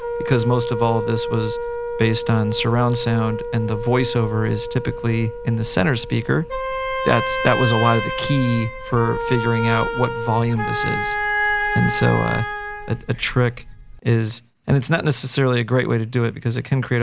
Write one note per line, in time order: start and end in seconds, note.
0.00 6.49 A#4
6.49 8.93 C5
8.95 10.56 A#4
10.56 13.00 G#4